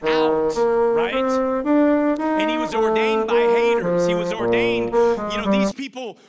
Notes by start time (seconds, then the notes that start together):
0.02 D#3
0.54 A#3
1.11 C4
1.63 D4
2.18 D#4
2.71 A3
3.28 A#3
3.81 F3
4.37 A#2
4.91 A#3
5.16 G#3
5.44 G3